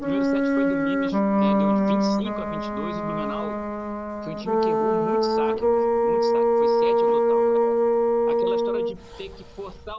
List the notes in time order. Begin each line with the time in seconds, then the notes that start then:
0.00 C#4
1.11 G3
2.23 G#3
4.44 A3
5.60 A#3